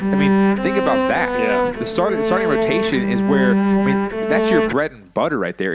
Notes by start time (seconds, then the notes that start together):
0.00 G3
0.57 C4
1.14 B3
1.75 A3
2.93 G3
4.11 A3